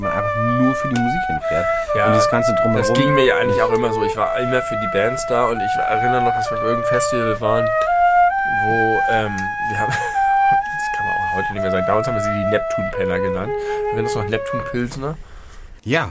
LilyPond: \new Staff \with { instrumentName = "flute" } { \time 4/4 \tempo 4 = 130 d''2 fis''4 e''4 | d''4 e''4 c''4 b'4 | a'4 e''2. | fis''2 d''2 |
dis''4 f''4 g''2 | gis''2 g''4 gis''4~ | gis''4 e''2. | b'4 gis'2 cis''4 | }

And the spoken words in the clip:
man einfach nur für die Musik hinfährt. Ja, und dieses ganze drumherum. Das ging mir ja eigentlich nicht. auch immer so. Ich war immer für die Bands da und ich erinnere noch, dass wir auf irgendeinem Festival waren, wo ähm, wir haben, das kann man auch heute nicht mehr sagen, damals haben wir sie die Neptun-Penner genannt. Erinnerst du noch Neptun-Pilsner? Ja.